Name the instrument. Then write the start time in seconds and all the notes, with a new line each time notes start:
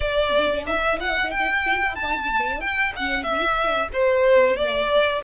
violin
0.00 D5
0.66 E5
1.00 F#5
1.30 G5
1.95 A5
2.60 G5
2.96 F#5
3.23 E5
3.92 C5
4.56 D5